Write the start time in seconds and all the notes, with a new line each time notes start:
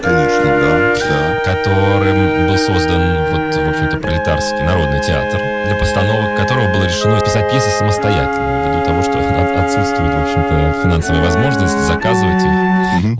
0.00 D4 F4 A#4 F5
0.97 D#4 G5
1.03 D#4
3.00 D#3
4.01 G#3 C5 G#5
7.00 G#4 D#5
7.97 C#4 C#5 F5
11.01 A3 C#4 F#5
11.49 G#3
12.00 F#3 F#4 A5